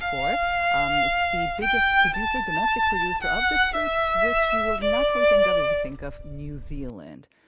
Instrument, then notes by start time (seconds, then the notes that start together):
violin
0.00 F5
1.60 G5
2.13 A5
3.20 F#5
3.73 E5
4.81 D5